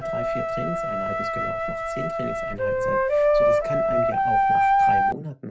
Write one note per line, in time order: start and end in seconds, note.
0.00 2.56 E5
2.58 3.09 C5
3.09 3.60 D5
3.61 4.11 E5
4.11 5.12 G5